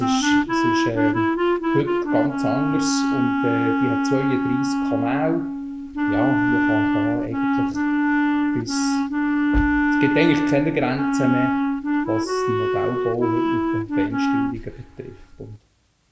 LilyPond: \new Staff \with { instrumentName = "clarinet" } { \time 4/4 \tempo 4 = 132 c'8 d'8 e'4 d'8 e'8 f'8 e'8 | f'8 d'8 cis'2.~ | cis'1~ | cis'4 d'2. |
cis'4 d'2 cis'4 | d'1 | cis'2 d'8 e'8 fis'4~ | fis'4 e'4. d'8 cis'4 | }